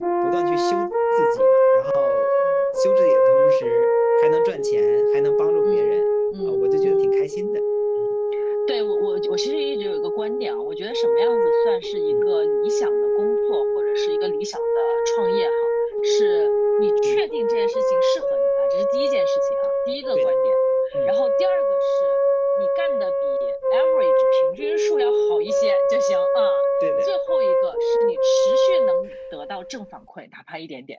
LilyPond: \new Staff \with { instrumentName = "horn" } { \time 4/4 \tempo 4 = 66 f'4 ais'8 c''8 cis''4 c''4 | ais'4 gis'2 g'4 | gis'1 | ais'4 gis'2. |
ais'4. gis'4. ais'8 c''8 | cis''2 c''4 cis''4~ | cis''2 c''4 gis'4 | cis''2 c''8 ais'8 c''4 | }